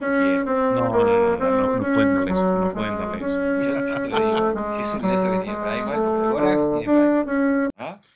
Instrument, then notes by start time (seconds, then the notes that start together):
bassoon
0.00 C#4
0.45 C4
0.92 A#3
1.39 C4
1.80 C#4
2.28 F#3
2.74 G#3
3.19 C#4
4.11 A3
4.54 G#3
5.01 F#3
5.45 G#3
5.90 A3
6.35 D3
6.85 D4
7.25 C#4